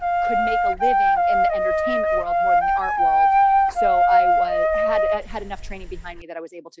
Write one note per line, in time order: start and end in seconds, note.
0.00 0.74 F5
0.79 1.16 G5
1.16 1.49 F5
1.49 2.23 D#5
2.24 2.60 F5
2.60 2.79 G5
2.80 2.98 G#5
2.98 3.72 G5
3.75 4.47 F5
4.47 5.21 D#5